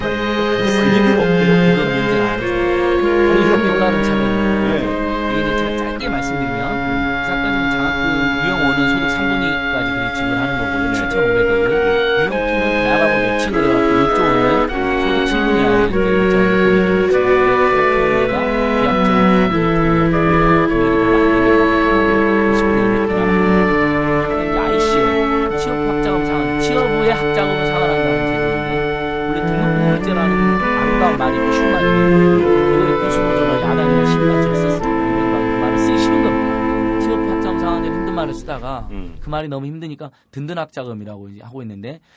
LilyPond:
<<
  \new Staff \with { instrumentName = "oboe" } { \time 4/4 \tempo 4 = 50 dis''4 f''4 cis''2 | c''4 f''2.~ | f''4.~ f''16 fis''8 gis''4 e''8.~ | e''16 fis''4 cis''4 d''4 e''8.~ |
e''8. d''8 cis''2 d''8.~ | d''16 e''4 fis''2~ fis''8.~ | fis''4 d''4 c''4 b'4~ | b'4 a'2. | }
  \new Staff \with { instrumentName = "clarinet" } { \time 4/4 c''2~ c''8 ais'4. | gis'1~ | gis'4~ gis'16 ais'4 c''4 gis'8.~ | gis'16 fis'8 gis'8 ais'4 b'4.~ b'16~ |
b'16 a'8 gis'8 a'2~ a'8.~ | a'1~ | a'4. b'8 e'8 a'16 gis'16 a'4 | gis'4 e'2. | }
  \new Staff \with { instrumentName = "viola" } { \time 4/4 gis'2 f'4 dis'4~ | dis'4 cis'2.~ | cis'2~ cis'16 dis'4 e'8 dis'16~ | dis'16 cis'4 fis'2 b8.~ |
b16 e'2. d'8.~ | d'8. cis'8 d'2~ d'8.~ | d'4. b8 c'8 f'4 d'8 | b8 e'16 d'16 c'2. | }
  \new Staff \with { instrumentName = "cello" } { \time 4/4 gis8 g8 f8 gis8 ais8 gis8 g4 | gis4 cis2.~ | cis16 cis'4 ais4 gis4 cis'8 b16~ | b16 ais8 gis8 fis4 b8 a8 gis8 fis16~ |
fis16 e4 a4 g4 fis8 d16~ | d16 a4 d2~ d8.~ | d8 e8 fis8 gis8 a8 f8 d8 b,8 | e4 a,2. | }
>>